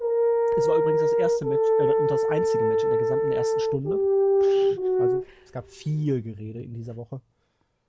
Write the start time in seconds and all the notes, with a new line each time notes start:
0.00 A#4
1.42 A4
3.84 G4
4.76 F#4